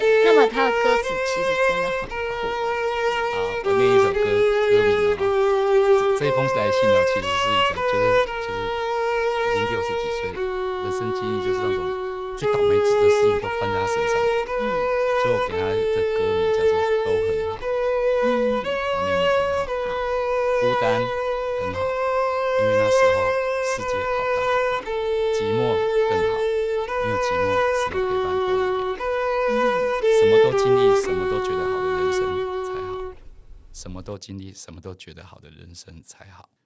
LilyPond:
\new Staff \with { instrumentName = "violin" } { \time 4/4 \tempo 4 = 58 a'8 ais'8 c''4 ais'4. g'8 | gis'4 g'4 c''4 cis''8 b'8 | ais'2 fis'2 | gis'4 ais'4 b'4 a'4~ |
a'4 b'4 cis''4 b'4~ | b'4 c''2 b'4 | a'2 b'4 fis'4 | b'4 a'8 g'8 fis'2 | }